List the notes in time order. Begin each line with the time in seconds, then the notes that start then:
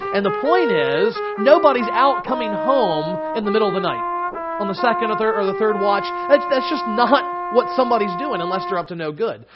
0.00 G4
0.24 G#4
0.45 A#4
1.14 G#4
1.37 G4
1.79 F4
2.29 D#4
3.45 G4
3.87 F4
4.33 E4
4.77 F4
5.24 A4
5.45 G4
5.67 F4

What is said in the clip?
And the point is, nobody's out coming home in the middle of the night on the second or third, or the third watch. That's, that's just not what somebody's doing unless they're up to no good.